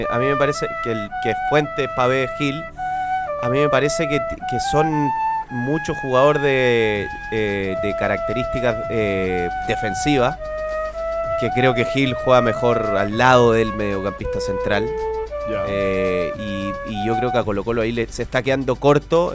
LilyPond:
\new Staff \with { instrumentName = "flute" } { \time 4/4 \tempo 4 = 110 d''4 e''4 fis''4 e''4~ | e''4 fis''4 d''4 e''4 | fis''8 g''8 a''4 gis''2~ | gis''2 e''2~ |
e''4 fis''2 dis''4 | e''4 fis''8 e''8 dis''4 e''4 | cis''2 b'4 a'4 | d''2 cis''4 fis''4 | }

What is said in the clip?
A mí me parece que el que Fuente, Pavé, Gil. A mí me parece que, que son muchos jugadores de, eh, de características eh, defensivas. Que creo que Gil juega mejor al lado del mediocampista central. Eh, y, y yo creo que a Colo Colo ahí le- se está quedando corto